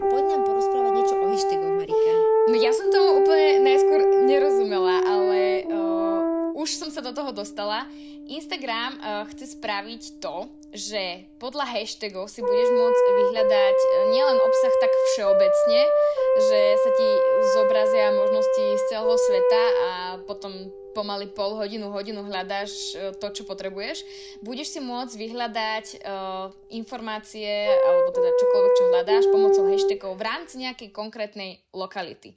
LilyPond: \new Staff \with { instrumentName = "horn" } { \time 4/4 \tempo 4 = 64 g'2 a'4 g'4~ | g'4 fis'4 e'4 d'4~ | d'1~ | d'4~ d'16 b'4 c''4.~ c''16~ |
c''16 d''4 c''2~ c''8.~ | c''16 b'4 g'2~ g'8.~ | g'1~ | g'4. c''8 b'4 g'4 | }